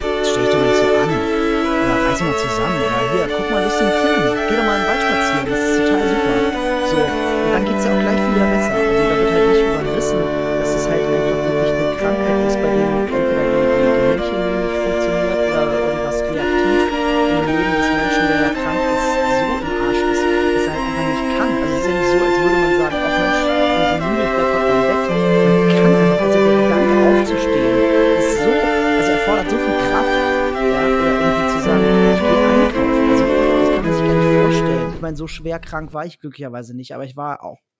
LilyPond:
<<
  \new Staff \with { instrumentName = "violin" } { \time 4/4 \tempo 4 = 55 d''4 e''2 fis''4 | g''4 fis''2 e''4~ | e''4 d''2. | c''4 d''2 ais''4 |
g''4 a''4 ais''2 | a''4 g''8 f''8 e''4 d''4~ | d''4 c''4 f''4 g''4 | e''4 d''4 c''4 b'4 | }
  \new Staff \with { instrumentName = "violin" } { \time 4/4 a'4. b'8 cis''4 d''4 | e''4 a'4 b'2 | a'4 fis'2 g'4 | f'2. ais'4~ |
ais'4 c''4 ais'4 c''4~ | c''4 d''4 c''2 | b'4 a'2 g'4~ | g'4 a'8 b'8 e'8 fis'8 gis'4 | }
  \new Staff \with { instrumentName = "viola" } { \time 4/4 fis'4 e'4 a'2~ | a'4 d'2. | cis'4 a2 ais4 | c'4 ais2 f'8 d'8 |
dis'2 f'4 c'4 | f'4 d'4 g'4 a'4 | g'8 f'8 e'4 d'2 | c'4. b8 c'8 d'8 e'4 | }
  \new Staff \with { instrumentName = "cello" } { \time 4/4 d'4 cis'4 a4 d'4~ | d'8 cis'8 d'8 cis'8 b8 a8 g4 | a4 d2 g4 | a4 ais2 d'8 ais8 |
dis'8 d'8 c'4 d'4 e'4 | f'4 b4 c'4 f4 | g4 a4 d'4 b4 | c'4 fis8 gis8 a4 e4 | }
>>